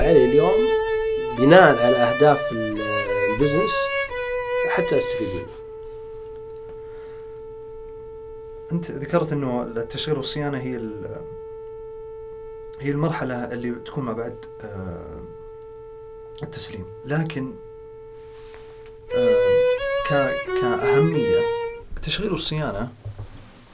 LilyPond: \new Staff \with { instrumentName = "violin" } { \time 4/4 \tempo 4 = 88 a'2 d''2 | cis''8 b'8 cis''4 b'2 | a'1~ | a'1~ |
a'1~ | a'1~ | a'1 | b'4 cis''4 fis'8 gis'8 ais'4 | }